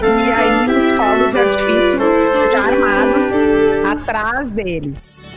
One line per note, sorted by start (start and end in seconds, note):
0.00 0.33 A3
0.00 0.34 C4
0.00 0.67 A4
0.00 0.68 F5
0.35 0.66 B3
0.35 0.66 D4
0.66 1.32 C4
0.66 0.99 E4
0.66 1.00 G4
0.66 1.34 E5
1.00 1.32 F#4
1.00 1.33 A4
1.32 1.97 G3
1.32 1.65 G4
1.32 1.99 B4
1.32 1.98 D5
1.67 2.00 F4
1.97 2.63 A3
1.97 2.32 E4
1.97 2.63 A4
1.97 2.64 C5
2.32 2.49 D4
2.51 2.65 C4
2.63 2.95 B3
2.63 3.97 D4
2.63 3.95 G4
2.63 3.31 B4
2.95 3.28 C4
3.30 3.96 D4
3.30 3.97 A4